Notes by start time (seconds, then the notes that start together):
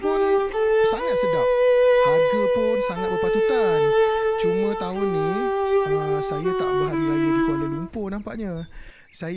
0.00 G4
0.52 A4
0.98 B4
2.94 A4
4.94 G4
6.42 F#4
6.90 E4